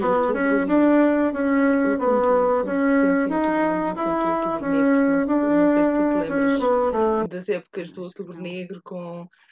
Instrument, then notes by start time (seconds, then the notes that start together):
bassoon
0.00 B3
0.33 C#4
0.67 D4
1.33 C#4
1.98 B3
2.65 C#4
3.29 D#4
3.95 E4
4.61 C#4
5.26 D4
6.28 C#4
6.59 B3
6.92 A3